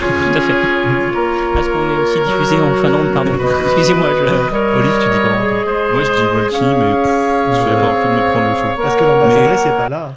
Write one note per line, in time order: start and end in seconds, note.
0.00 1.10 C#4
0.00 2.24 F4
0.00 1.13 G#4
0.00 3.39 C#5
1.13 2.25 A#3
1.13 3.37 A#4
2.25 3.38 F#3
2.25 4.51 F#4
3.37 4.50 B3
3.37 4.51 B4
3.37 6.51 D#5
4.50 5.63 G3
4.50 5.36 A#4
4.50 5.66 C#5
5.38 8.77 G#4
5.65 6.50 G#3
5.65 6.51 C5
6.50 7.63 C#4
6.50 9.88 C#5
6.50 8.78 F5
7.65 8.76 C4
8.76 9.88 A#3
8.76 9.88 A#4
8.76 9.88 F#5